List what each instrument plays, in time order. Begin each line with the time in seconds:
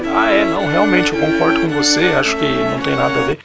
0.00 cello C#4, viola E4, violin A4 E5
0.55 cello D4, viola D4, violin F#5
1.12 cello C#4, viola E4, violin G5
1.69 cello D4, viola D4, violin F#5
2.22 cello A3, viola C#4, violin E5
2.78 cello A#3, violin C#5 F#5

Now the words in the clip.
Ah, é, não, realmente, eu concordo com você, acho que não tem nada a ver.